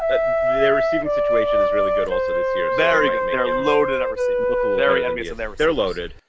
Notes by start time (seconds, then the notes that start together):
0.00 E5
1.04 D5
2.09 C5
4.16 B4